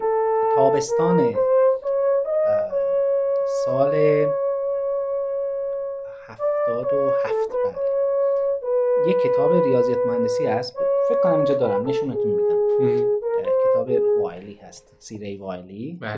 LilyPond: \new Staff \with { instrumentName = "horn" } { \time 4/4 \tempo 4 = 134 a'2 ais'4 c''4 | cis''4 dis''4 cis''2~ | cis''1~ | cis''2~ cis''16 d''4 cis''8.~ |
cis''16 a'8 b'8 cis''2 b'8.~ | b'1 | cis''2 b'8 a'8 gis'4~ | gis'4. ais'8 c''4 gis'4 | }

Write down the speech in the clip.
تابستان سال هفتاد و هفت بله. یه کتاب ریاضیات مهندسی هست. فکر کنم اینجا دارم. نشونتون میدم. کتاب وایلی هست سیره وایلی بله.